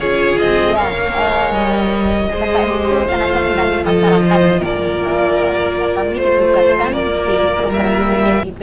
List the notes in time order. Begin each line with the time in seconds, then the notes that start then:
0.00 C#4 F4 G#4 C#5
0.38 C4 D#5
0.74 A#3 A#4 C#5 F5
1.50 G3 D#5
2.30 G#3 G#4 C5
2.68 G4
3.07 A3 F4 F5
3.84 F3 A4 D#5
4.25 C5
4.60 A#3 A#4 D5
6.15 A3 C5
6.92 A#3 A#4 D5
7.68 G3 A#3 E5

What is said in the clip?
sih? Ya, eh, TPM itu tenaga pendamping masyarakat ya. Hmm. Eh, nah, kami ditugaskan di program IPDMIP